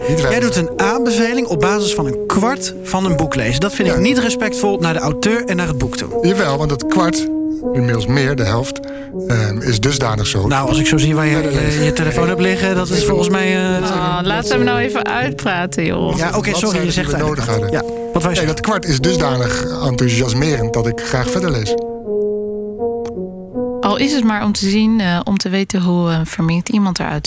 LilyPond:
\new Staff \with { instrumentName = "tuba" } { \time 4/4 \tempo 4 = 79 b4 ais4 gis4 fis4 | cis'4 b2. | ais4 dis'4 b4 cis'4 | fis4 cis4 dis'4 cis'8 b8 |
ais4 gis4 fis4 gis4 | cis4 fis2 ais4~ | ais4 b2 ais4 | b8 ais8 gis4 ais8 fis8 b4 | }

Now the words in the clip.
Jij doet een aanbeveling op basis van een kwart van een boek lezen. Dat vind ik niet respectvol naar de auteur en naar het boek toe. Jawel, want het kwart, inmiddels meer, de helft, ehm, is dusdanig zo. Nou, als ik zo zie waar je Verder je, telefoon Nee, hebt liggen, dat is volgens mij... eh, dat even Oh, een laat hem nou even uitpraten, joh. ja, oké, sorry, je zegt nodig hadden. Ja, wat wij Nee, zeggen. dat kwart is dusdanig enthousiasmerend dat ik graag verder lees. Al is het maar om te zien, eh, om te weten hoe verminkt iemand eruit